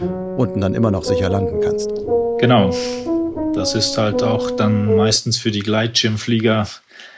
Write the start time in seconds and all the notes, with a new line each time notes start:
0.00 F#3
1.05 B3
1.28 A#3
1.51 G#3
2.07 A#3
2.56 B3
3.05 E4
3.36 D#4
3.57 C#4
4.11 B3
4.86 A3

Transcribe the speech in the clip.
unten dann immer noch sicher landen kannst. Genau. Das ist halt auch dann meistens für die Gleitschirmflieger